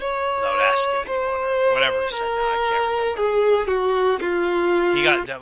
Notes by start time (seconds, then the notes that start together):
0.00 C#5
1.06 C5
2.11 A#4
3.16 G#4
3.67 F#4
4.20 F4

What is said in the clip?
without asking anyone or whatever he said. Now I can't remember, but he he got